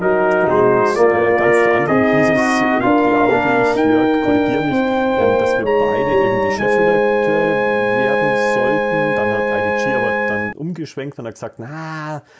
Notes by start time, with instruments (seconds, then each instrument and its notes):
0.00 tuba F#3, trombone D#4, horn F#4, trumpet A#4
0.50 tuba G#3, trumpet C5
0.94 trombone A#3, tuba A#3, horn F4, trumpet D5
1.41 trombone A#4
1.87 tuba C4, horn D#4, trombone G#4, trumpet D#5
2.35 trombone F#4
2.80 tuba D4, trombone F4, horn A#4, trumpet F5
3.27 tuba A#3, trombone D4
3.74 tuba D#4, trombone D#4, trumpet G5
4.24 tuba D4
4.69 tuba C4, horn C5
5.18 tuba A#3
5.61 tuba G#3, horn C#5, trumpet A#5
6.10 tuba G3
6.56 tuba G#3, horn C5, trumpet G#5